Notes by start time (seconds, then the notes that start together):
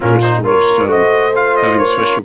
0.00 A#2 C#4 F4 A#4
0.21 D#4 C5
0.43 A#3 F4 A#4 C#5
0.86 A3 F#4 C5 D#5
1.35 F4 F5
1.56 D#5
1.77 A#3 C#5
1.99 C#4 A#4